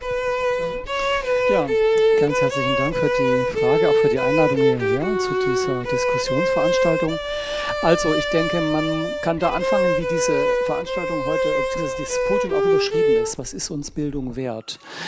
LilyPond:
\new Staff \with { instrumentName = "violin" } { \time 4/4 \tempo 4 = 144 b'2 cis''4 b'4 | a'4. b'8 cis''4 b'4~ | b'8 a'4. b'4 a'8 g'8 | fis'2 b'4 c''4~ |
c''4 d''2.~ | d''2~ d''8 c''16 b'16 c''4 | b'2 c''2~ | c''4 b'4 g'4 a'4 | }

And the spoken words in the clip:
Ja, ganz herzlichen Dank für die Frage, auch für die Einladung hierher zu dieser Diskussionsveranstaltung. Also ich denke, man kann da anfangen, wie diese Veranstaltung heute, beziehungsweise dieses Podium auch überschrieben ist. Was ist uns Bildung wert?